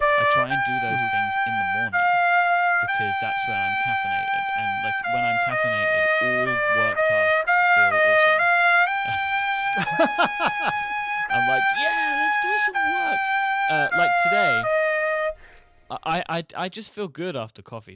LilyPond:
\new Staff \with { instrumentName = "trumpet" } { \time 4/4 \tempo 4 = 125 d''4 g''2. | f''2 g''2~ | g''2~ g''8 f''4 dis''8~ | dis''4. d''4 dis''4 f''8~ |
f''8 dis''4 f''4 g''4.~ | g''8 gis''2. g''8~ | g''8 gis''2 g''4.~ | g''4 f''4. dis''4. | }